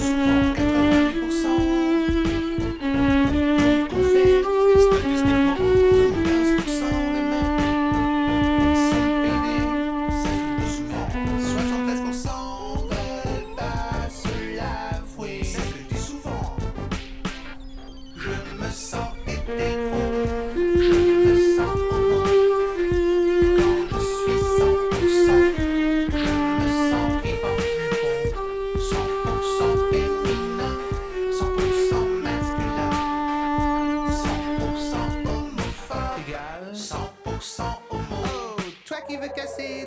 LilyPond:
\new Staff \with { instrumentName = "viola" } { \time 4/4 \tempo 4 = 54 cis'8 d'8 e'4. cis'8 d'8 fis'8 | g'8 cis'8 fis'8 e'8 d'2~ | d'2 b4 c'4~ | c'1~ |
c'4. ais4 f'4 g'8~ | g'8 f'4 g'4 f'8 dis'8 d'8~ | d'8 ais'4 g'2~ g'8 | fis'4 d'2. | }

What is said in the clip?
souvent. 88% 73% veulent casser